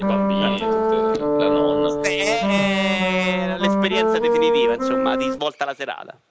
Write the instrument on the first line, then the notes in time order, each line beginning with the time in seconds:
bassoon
0.00 G3
0.59 A3
1.18 D3
2.41 G3
2.98 F#3
3.58 G3
3.89 A3
4.19 A#3
4.77 C4